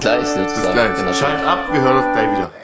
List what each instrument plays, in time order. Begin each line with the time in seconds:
0.00 bassoon D4, clarinet A4, oboe D5, flute F#5
0.83 bassoon C#4
1.64 bassoon B3, clarinet D4, flute G5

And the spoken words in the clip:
gleich sozusagen. gleich. Genau. Schalt ab, wir hören uns gleich wieder.